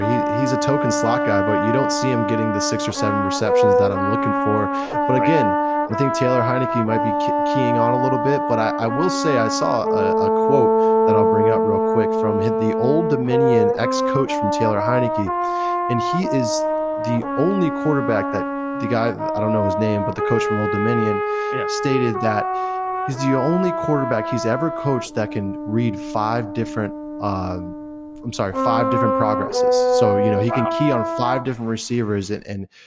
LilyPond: \new Staff \with { instrumentName = "trombone" } { \time 4/4 \tempo 4 = 61 d'2. cis'8 b8 | cis'4 d'4 e'4 d'4~ | d'4 cis'4 a2~ | a4. ais8 c'8 d'8 dis'8 f'8~ |
f'8 dis'4 cis'2 dis'8~ | dis'8 gis'2 fis'4 e'8~ | e'4. d'2~ d'8~ | d'4 c'4 b4 e'4 | }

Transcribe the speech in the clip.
He he's a token slot guy, but you don't see him getting the six or seven receptions that I'm looking for. But right. again, I think Taylor Heinicke might be keying on a little bit. But I, I will say I saw a, a quote that I'll bring up real quick from the Old Dominion ex coach from Taylor Heinicke, and he is the only quarterback that the guy I don't know his name, but the coach from Old Dominion yeah. stated that he's the only quarterback he's ever coached that can read five different. Um, I'm sorry, five different progresses. So you know he wow. can key on five different receivers and and